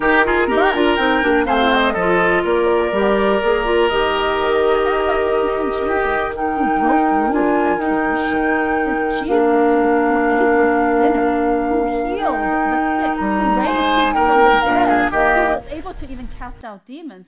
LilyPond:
<<
  \new Staff \with { instrumentName = "flute" } { \time 4/4 \tempo 4 = 123 ais'2 g''4 f''8 dis''8~ | dis''4 d''2. | dis''1~ | dis''4 g''2 gis''4 |
g''2. f''4~ | f''1~ | f''4 g''2 ais''4 | gis''4 g''4 f''4 dis''4 | }
  \new Staff \with { instrumentName = "oboe" } { \time 4/4 g'8 gis'8 ais'2 c''4 | a'4 ais'2.~ | ais'1 | g'4 ais'2.~ |
ais'1~ | ais'1~ | ais'1 | c''4 ais'4. gis'8 g'4 | }
  \new Staff \with { instrumentName = "clarinet" } { \time 4/4 dis'8 f'8 g'8 f'8 dis'8 d'8 c'4 | f'2 g'4 gis'8 f'8 | g'1~ | g'4 dis'2 f'4 |
dis'2. d'4~ | d'1~ | d'4 dis'2.~ | dis'2 d'4 ais4 | }
  \new Staff \with { instrumentName = "bassoon" } { \time 4/4 dis4 dis'8 d'8 c'8 ais8 a4 | f4 ais4 g4 ais4 | dis1~ | dis2 dis'4 d'4 |
dis'4 dis2 ais4~ | ais1~ | ais4 dis'2 g4 | gis4 ais4 ais,4 dis4 | }
>>